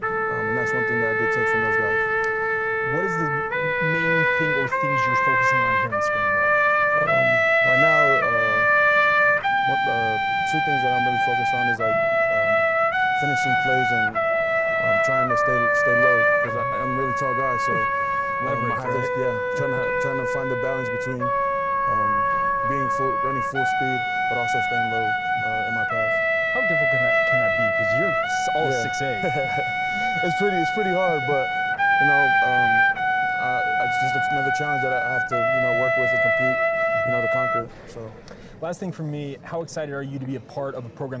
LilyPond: \new Staff \with { instrumentName = "trumpet" } { \time 4/4 \tempo 4 = 51 a'2. b'4 | c''4 d''4 e''4 d''4 | g''2 e''4 fis''4 | e''4 d''4 cis''2 |
b'2 cis''2 | fis''2 e''2 | fis''2. g''4 | fis''2 e''2 | }